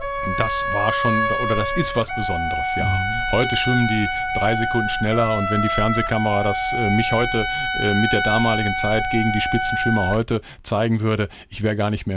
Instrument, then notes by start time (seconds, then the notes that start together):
oboe
0.00 C#5
2.08 F#5
5.10 E5
6.10 F#5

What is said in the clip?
das war schon, oder das ist was Besonderes, ja. Mhm. Heute schwimmen die drei Sekunden schneller und wenn die Fernsehkamera das äh, mich heute äh, mit der damaligen Zeit gegen die Spitzenschwimmer heute zeigen würde, ich wäre gar nicht mehr